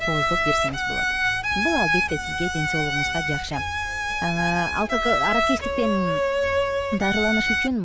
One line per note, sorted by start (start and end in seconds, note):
0.00 0.70 E5
0.73 1.43 F#5
1.43 2.08 G#5
2.08 3.48 F#5
3.53 4.89 G#5
4.89 5.58 E5
5.60 7.00 C#5
7.00 7.68 F#5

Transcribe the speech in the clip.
кооздоп берсеңиз болот. Бул албетте сизге ден соолугуңузга жакшы. Аракечтиктен дарыланыш үчүн